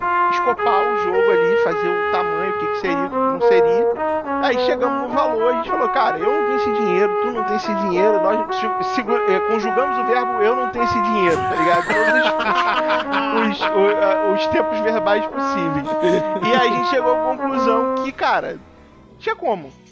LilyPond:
\new Staff \with { instrumentName = "trombone" } { \time 4/4 \tempo 4 = 106 f'4 gis'4 ais'4 gis'4~ | gis'4 cis'8 c'8 ais4 dis'8 cis'8 | b8 cis'8 dis'8 e'8 fis'4 gis'4~ | gis'4 fis'8 e'8 dis'4 fis'4 |
gis'4 fis'2 f'4 | fis'8 f'8 dis'4 f'8 dis'8 cis'4 | dis'2. cis'4 | dis'4 f'4 dis'8. cis'16 c'4 | }